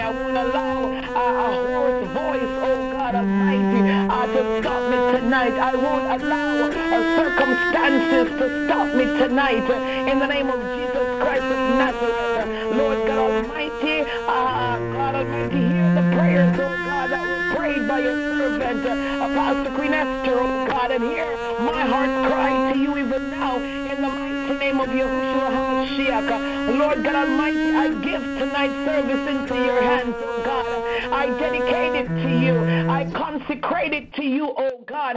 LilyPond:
\new Staff \with { instrumentName = "cello" } { \time 4/4 \tempo 4 = 58 c'4 b4 c'4 g4 | a8 b8 c'4 d'8 e'8 f'8 e'8 | d'4 c'4 b4 c'8 ais8 | a4 ais4 ais,4 f4 |
f'4 d'4 cis'4 c'4 | ais4 c'4 cis'2 | c'4 cis'4 dis'4 cis'4~ | cis'8 b8 ais4 b4 e4 | }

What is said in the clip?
I won't allow uh, a hoarse voice, oh God Almighty, uh, to stop me tonight. I won't allow uh, to stop me tonight. In the name of Jesus Christ of Nazareth, Lord God Almighty, uh, God Almighty, hear the prayers, oh God, that were prayed by your servant, uh, Pastor Queen Esther, oh God, and hear my heart's cry to you even now in the mighty name of Yahushua HaMashiach. Lord God Almighty, I give tonight's service into your hands, oh God. I dedicate it to you. I consecrate it to you, oh God.